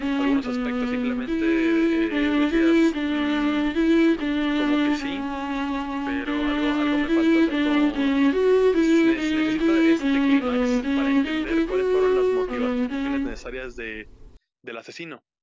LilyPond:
\new Staff \with { instrumentName = "viola" } { \time 4/4 \tempo 4 = 144 cis'4 b2 e'4~ | e'4 d'4 e'4 d'4~ | d'4 e'4 d'2 | cis'2. d'4~ |
d'4 e'4 d'4 cis'4 | fis'4 e'4 dis'4 e'4 | cis'4 b4 cis'4 dis'8 e'8 | fis'2 b4 cis'4 | }